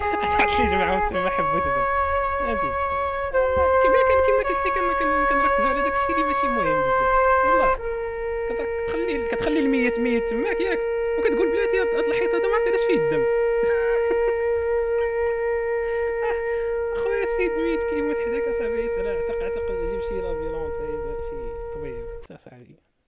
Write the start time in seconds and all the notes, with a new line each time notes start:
0.00 G#4
1.12 C#5
3.32 C5
4.43 C#5
6.64 C5
7.77 A#4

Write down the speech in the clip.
تعت لي جمعهم تما حبوا تبن فهمتي والله كيف كان كما قلت لك أنا كن- كنركزوا على داك الشيء اللي ماشي مهم بزاف. والله كتخلي كتخلي الميت ميت تماك ياك وكتقول بلاتي هاد الحيط هذا ما عرفت علاش فيه الدم. أخويا السيد ميت كيموت حداك أصاحبي لا اعتق اعتق جيب شي لا فيولونس عايز شي طبيب. انت صاحبي.